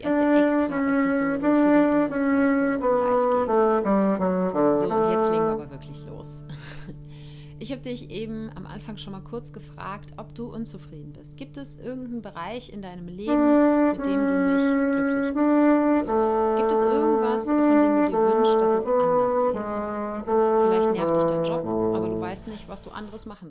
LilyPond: \new Staff \with { instrumentName = "bassoon" } { \time 4/4 \tempo 4 = 86 d'4 cis'4 d'4 cis'4 | b4 a8 g8 fis8 d8 a4 | d1~ | d1~ |
d2. d'4 | cis'2 d'4 a4~ | a4 d'4 a4 b4 | gis4 a4 e4 a,4 | }